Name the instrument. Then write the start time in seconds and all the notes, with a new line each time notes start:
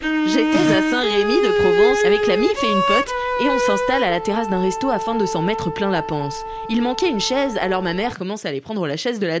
violin
0.02 D#4
1.01 G#4
2.55 C#5
3.06 B4
4.07 A4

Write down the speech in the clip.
j'étais à Saint-Rémy de Provence avec la mif et une pote et on s'installe à la terrasse d'un resto afin de s'en mettre plein la panse. Il manquait une chaise, alors ma mère commence à aller prendre la chaise de la